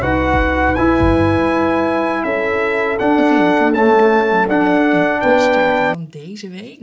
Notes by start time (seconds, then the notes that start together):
0.00 D#4 F#4 B4 F#5
0.75 E4 G#5
2.23 C#4 A4 E5
2.98 D4 F#5
3.73 A3 C#4 A5
4.48 D4 F#5
5.20 B3 B4 G5